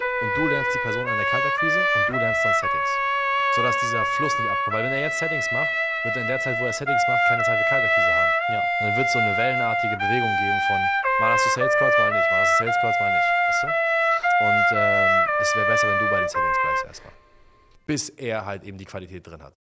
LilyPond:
\new Staff \with { instrumentName = "trumpet" } { \time 4/4 \tempo 4 = 114 b'2 cis''4 d''4 | e''4 cis''2.~ | cis''4 e''2.~ | e''4 f''4 e''2 |
f''2. g''4~ | g''4 c''4 d''4 e''4 | f''2 e''4 f''4 | e''4 d''2 c''4 | }